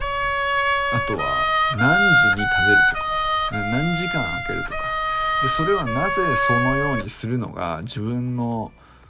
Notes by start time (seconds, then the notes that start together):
0.00 C#5
1.17 D#5
1.77 F5
2.37 F#5
2.94 D#5
3.51 F5
4.70 D#5
5.85 C#5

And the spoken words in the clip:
あとは何時に食べるとか何時間空けるとか。でそれはなぜそのようにするのが自分の